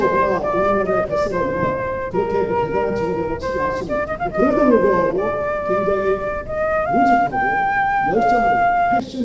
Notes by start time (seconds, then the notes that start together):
0.00 C5
0.42 D5
0.85 D#5
1.09 D5
1.31 C5
2.12 A#4
3.41 C5
3.88 D5
4.06 D#5
4.18 F5
4.31 D#5
4.51 D5
4.70 C5
5.16 D5
6.45 D#5
6.85 F5
7.31 G5
8.14 F5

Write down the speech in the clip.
오거나 오늘날의 뱃사람이나 그렇게 뭐 대단한 직업이라고 치지 않습니다. 그럼에도 불구하고 굉장히 우직하고 열정적, 패션